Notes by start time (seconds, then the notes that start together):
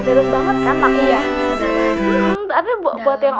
0.00 C3 C4 G4 E5
0.82 C4
1.17 B3 D4
1.57 A3 E4 C5
1.96 G3 B4